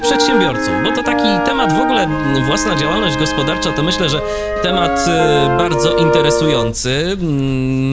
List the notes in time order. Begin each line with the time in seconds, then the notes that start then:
0.00 A#3 D4 A#4 G5
0.49 C4 D#4 G#4 G#5
1.02 A#3 D4 A#4
1.55 D#4 G5
2.05 G#3 C5 G#5
4.14 G#4 D#5
4.66 C#4 C#5 F5
5.16 A3 F4 C5
5.68 A#3 A#4 D5